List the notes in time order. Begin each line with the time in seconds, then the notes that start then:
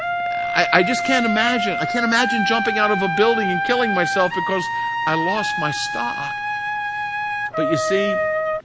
0.00 F5
2.17 G5
4.30 A#5
5.35 G#5
7.52 D#5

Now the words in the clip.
I, I just can't imagine. I can't imagine jumping out of a building and killing myself because I lost my stock. But you see,